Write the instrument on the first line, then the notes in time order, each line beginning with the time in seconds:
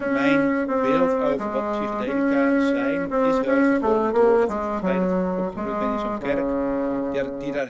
bassoon
0.00 C#4
0.67 C4
1.38 G#3
2.05 C#4
3.10 C4
3.45 C#4
3.81 A3
4.13 A#3
4.48 G#3
4.81 F#3
5.55 G#3
6.19 C#3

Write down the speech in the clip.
mijn beeld over wat psychedelica zijn is heel erg gevormd door dat het feit dat ik opgegroeid ben in zo'n kerk, die, die, daar